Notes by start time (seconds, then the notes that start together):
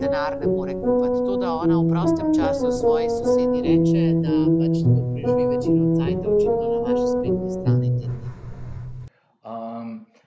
0.00 C#4
0.43 F#3
0.82 B3
1.61 E3
2.03 E4
2.19 D#4
2.41 C#4
2.59 B3
2.82 A#3
3.23 B3
3.64 E3
4.24 D#3
4.43 E3
4.84 B2
5.23 B3
5.64 E3
6.05 F#3
6.24 G#3
6.45 A#3
6.85 B3
7.26 F#3
7.65 B2